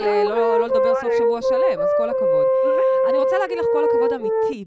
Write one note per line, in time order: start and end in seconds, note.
0.00 0.32 G#4
0.32 0.67 A#4
0.68 1.03 C5
1.03 1.38 A#4
1.41 1.76 C5
1.76 2.09 D5
2.09 3.48 C5
3.48 4.18 A#4
4.20 4.53 A4